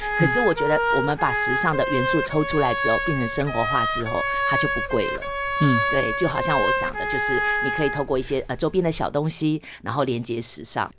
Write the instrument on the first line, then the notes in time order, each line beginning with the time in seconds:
oboe
0.00 G#4
0.55 A#4
1.17 G#4
1.72 C5
2.28 C#5
3.46 D#5
4.04 C#5
4.88 C5
5.21 C#5
6.34 C5
6.93 G#4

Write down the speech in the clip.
可是我觉得我们把时尚的元素抽出来之后，变成生活化之后，它就不贵了。嗯，对，就好像我讲的，就是你可以透过一些呃周边的小东西，然后连接时尚。